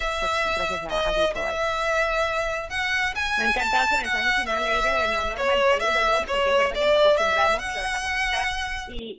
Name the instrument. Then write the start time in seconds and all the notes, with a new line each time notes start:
violin
0.00 E5
0.88 D#5
1.35 E5
2.69 F#5
3.15 G#5
3.59 A5
4.04 F#5
4.46 E5
5.37 C#5
5.79 E5
6.27 C#5
6.74 D5
7.17 E5
7.58 F#5